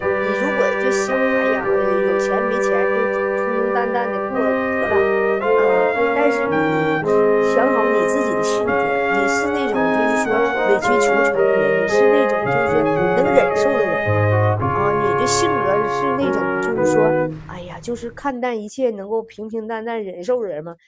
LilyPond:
<<
  \new Staff \with { instrumentName = "trumpet" } { \time 4/4 \tempo 4 = 111 d''2 dis''4 d''4~ | d''1 | dis''2 f''2 | g''4 dis''2. |
f''4. fis''8 gis''4 fis''4 | f''4 dis''2 f''8 fis''16 gis''16 | fis''8 f''8 dis''2 cis''4~ | cis''2 ais'4 b'4 | }
  \new Staff \with { instrumentName = "horn" } { \time 4/4 b'2 c''4 b'4~ | b'1 | c''4 ais'4 c''4 ais'4~ | ais'4 gis'2.~ |
gis'2. ais'8 c''8 | cis''2 c''4 cis''4~ | cis''2 c''4 gis'4~ | gis'2 fis'2 | }
  \new Staff \with { instrumentName = "trombone" } { \time 4/4 g'1~ | g'1~ | g'2 f'8 dis'8 cis'4~ | cis'4 c'2. |
cis'2 dis'4 cis'8 dis'8 | f'8 cis'8 ais'4 gis'2~ | gis'2~ gis'8 fis'8 f'4~ | f'2 cis'4 b4 | }
  \new Staff \with { instrumentName = "tuba" } { \time 4/4 g2 c'4 g4~ | g1 | c'4 g4 a4 ais4 | dis4 gis2. |
cis'2 c'4 ais4 | gis4 g4 gis4 cis8 dis8 | f8 fis8 gis4 gis,4 cis4~ | cis2 fis4 dis4 | }
>>